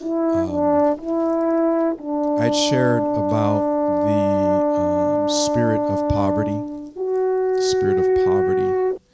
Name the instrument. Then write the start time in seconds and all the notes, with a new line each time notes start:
horn
0.00 E4
0.47 D4
0.97 E4
1.98 D4
6.96 F#4